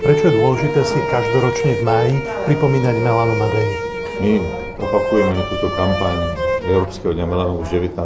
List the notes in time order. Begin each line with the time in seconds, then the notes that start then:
0.00 A4
0.52 A#4
1.84 A4
2.11 A#4
4.80 C5
5.34 D5
6.35 C5
6.61 A#4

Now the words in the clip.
prečo je dôležité si každoročne v máji pripomínať Melanoma Day? My opakujeme túto kampaň Európskeho dňa melanomu už 19